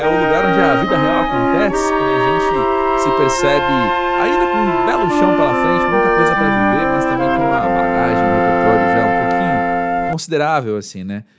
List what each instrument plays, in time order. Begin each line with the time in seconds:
0.00 bassoon D#4, clarinet A#4, oboe D#5, flute G5
0.42 bassoon C#4
0.85 bassoon C4, clarinet D#4, flute G#5
1.27 bassoon C#4, clarinet F4
1.68 bassoon D#4, clarinet G4, oboe C#5, flute A#5
2.52 bassoon E4, oboe C5
3.36 bassoon F4, clarinet F4, flute A5
4.64 bassoon E4
5.08 bassoon D4, oboe D5
5.49 bassoon C4
5.90 bassoon A#3, flute G5
6.35 bassoon G3, clarinet E4
6.55 clarinet D4
6.73 bassoon C4, clarinet E4
7.17 bassoon C3, oboe C5, flute F5
7.39 oboe A#4
7.60 bassoon F3, clarinet C4, oboe A4